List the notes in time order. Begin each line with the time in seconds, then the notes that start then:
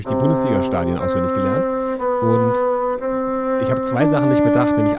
0.05 C3
0.98 C4
1.98 B3
2.99 C4
3.98 D4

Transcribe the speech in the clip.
ich die Bundesliga-Stadien auswendig gelernt. Und ich habe zwei Sachen nicht bedacht, nämlich